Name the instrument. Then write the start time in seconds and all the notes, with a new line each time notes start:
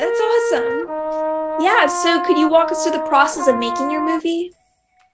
trombone
0.00 A#4
0.86 D#4
1.67 F4
2.52 D#4
3.38 F4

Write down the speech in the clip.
That's awesome. Yeah, so could you walk us through the process of making your movie?